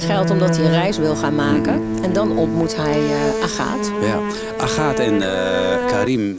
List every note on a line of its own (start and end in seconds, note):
0.00 0.87 E3
0.89 2.63 A2
2.63 3.49 A3
3.49 4.35 G#3
4.35 5.22 A3
5.23 6.08 B3